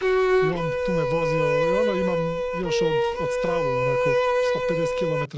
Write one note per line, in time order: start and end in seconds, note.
0.01 0.53 F#4
0.56 2.63 B4
2.63 3.15 A#4
3.15 5.25 B4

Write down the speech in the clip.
I on tu me vozio, i ono imam još od, od stravu, onako, 150 km